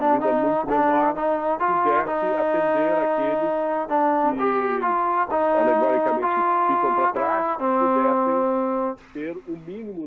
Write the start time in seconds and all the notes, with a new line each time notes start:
0.00 D4
0.20 D#4
0.69 D4
1.15 D#4
1.59 F4
2.06 D#4
3.89 D4
4.39 G4
4.81 F4
5.31 D#4
6.22 F4
7.15 E4
7.59 C4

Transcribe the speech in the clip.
de vida muito menor, pudesse atender aqueles que, alegoricamente, ficam para trás, pudessem ter o mínimo